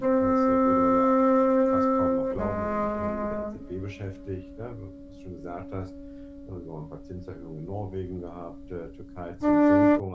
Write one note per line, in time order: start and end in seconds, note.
0.00 2.35 C4
2.37 3.54 G#3
3.54 9.40 C#4
9.40 9.99 D4